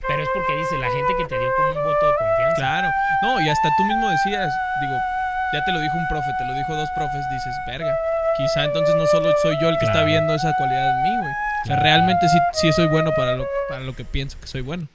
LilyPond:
\new Staff \with { instrumentName = "flute" } { \time 4/4 \tempo 4 = 139 c''2 b'4 c''4 | d''4 e''4 g''2 | a''4 g''4 fis''2~ | fis''1~ |
fis''2 e''2 | d''2 e''2 | fis''2 gis''4 fis''4 | f''4 dis''2 cis''4 | }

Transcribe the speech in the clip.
pero es porque dice, la gente que te dio como un voto de confianza. Claro. No, y hasta tú mismo decías, digo, ya te lo dijo un profe, te lo dijo dos profes, dices, verga. Quizá entonces no solo soy yo el que está viendo esa cualidad en mí, güey. O sea, Claro, realmente sí, sí soy bueno para lo, para lo que pienso que soy bueno.